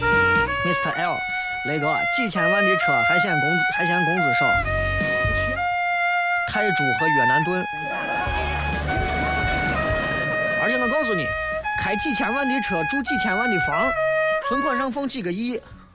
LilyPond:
\new Staff \with { instrumentName = "trumpet" } { \time 4/4 \tempo 4 = 129 ais'4 cis''4 fis''2 | f''4 dis''4 f''4 fis''4 | gis''4 f''4 dis''2 | f''2 fis''4 a''4 |
gis''2. fis''4~ | fis''4 dis''2.~ | dis''4 gis''2. | fis''4. e''8 dis''4 cis''4 | }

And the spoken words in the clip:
？Mr. L，雷哥，几千万的车还嫌工资还嫌工资少，泰铢和越南盾。而且我告诉你，开几千万的车，住几千万的房，存款上放几个亿，